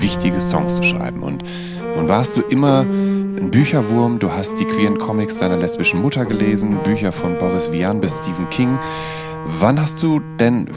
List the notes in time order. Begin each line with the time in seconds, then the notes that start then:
0.03 F3
1.80 A#3
2.22 G#3
2.69 G3
3.59 G#3
4.47 A3
5.35 A#3
5.79 G#3
6.27 G3
6.72 D#3
7.16 A#3
8.06 D#3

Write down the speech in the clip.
wichtige Songs zu schreiben. Und nun warst du immer ein Bücherwurm, du hast die queeren Comics deiner lesbischen Mutter gelesen, Bücher von Boris Vian bis Stephen King. Wann hast du denn